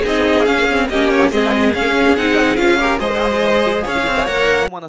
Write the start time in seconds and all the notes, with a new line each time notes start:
0.00 C4 D#4 G#4 D#5
0.45 C#4 F5
0.70 C4
0.89 A#3 C#4 G4 D#5
1.09 C#5
1.31 G#3 C4 G#4 D#5
1.74 C#4 F5
2.16 C4 D#4 F#5
2.56 C#4 F4 F5
2.79 G4 A#4
2.99 G#3 G#4 C5 D#5
3.84 C#4 C#5 F5
4.06 C4
4.26 A#3 A#4 F#5